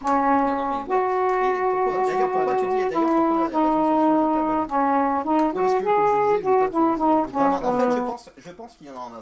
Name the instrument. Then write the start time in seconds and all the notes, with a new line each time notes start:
saxophone
0.01 C#4
0.87 F#4
2.90 E4
3.50 D#4
4.67 C#4
5.23 D#4
5.52 F#4
5.81 G#4
6.40 F#4
6.70 E4
6.97 D#4
7.30 C#4
7.60 B3